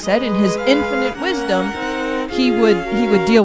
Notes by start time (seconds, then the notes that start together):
0.00 G#3 G#4 B4 D#5
0.57 F5
1.14 A#3 C#4 A#4 F#5
1.73 C4 D#4
2.28 C#4 F4 G#4 F5
2.83 F#4 A#4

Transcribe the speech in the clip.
said in his infinite wisdom he would he would deal